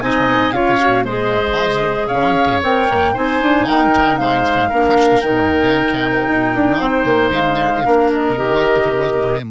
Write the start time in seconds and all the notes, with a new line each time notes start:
0.00 C4 D#4 D#5 G#5
0.52 C#4 F4 C#5 F5
0.79 F#4
1.04 G#3 G#4 C5 D#5
2.07 C#4 C#5 F5
2.62 C4 A#4 G5
2.89 A#3
3.13 C4 D#4 C5 G#5
3.41 D4
3.67 D#4 A#4 G5
4.17 G#3 C5 F5
4.69 A#3 D4 A#4
5.21 D#3 D#4 G5
6.27 D#4
6.54 D4
6.79 C4 C5
7.04 A#3
7.31 G#3 F5
7.83 A#3 D4 A#4
8.12 D#5
8.36 D#3 G4